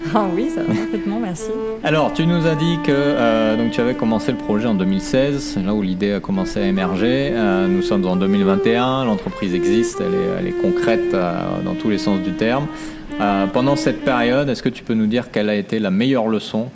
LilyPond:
\new Staff \with { instrumentName = "viola" } { \time 4/4 \tempo 4 = 133 e'2. a4 | d'1~ | d'1~ | d'2 e'8 f'8 g'8 e'8 |
f'2 g'2 | ais'8 c''8 f'4 g'4 f'4~ | f'4 dis'2.~ | dis'4 d'4 dis'4 d'4 | }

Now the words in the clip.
Ah Oui, ça va parfaitement, merci. Alors, tu nous as dit que donc, tu avais commencé le projet en 2016, là où l'idée a commencé à émerger. nous sommes en 2021, l'entreprise existe, elle est, elle est concrète dans tous les sens du terme. pendant cette période, est-ce que tu peux nous dire quelle a été la meilleure leçon